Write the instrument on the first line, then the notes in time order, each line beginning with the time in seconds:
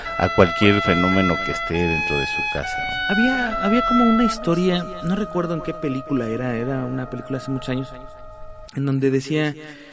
oboe
0.04 E5
1.73 G#5
2.62 F#5
3.50 E5
4.35 D#5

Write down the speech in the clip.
a cualquier fenómeno que esté dentro de su casa, ¿no? Había, había como una historia, no recuerdo en qué película era, era una película hace muchos años, en donde decía